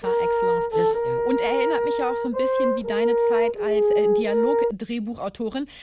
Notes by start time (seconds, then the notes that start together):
0.03 A#4
0.71 A4
0.93 A#4
2.33 C5
2.83 A#4
3.55 G#4
4.24 A#4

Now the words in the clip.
par excellence. Das, ja. Und er erinnert mich ja auch so ein bisschen wie deine Zeit als äh, Dialog-Drehbuchautorin,